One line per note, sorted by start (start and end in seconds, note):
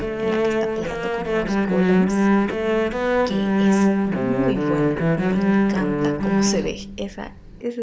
0.00 0.82 A3
0.87 1.25 A#3
1.25 1.46 A3
1.48 1.67 G3
1.67 2.07 F#3
2.07 2.48 G3
2.50 2.91 A3
2.91 3.29 B3
3.29 4.11 G3
4.14 4.55 C3
4.55 4.96 D3
5.00 5.18 E3
5.18 5.34 F#3
5.34 5.75 G3
5.79 6.19 D3
6.19 6.60 G3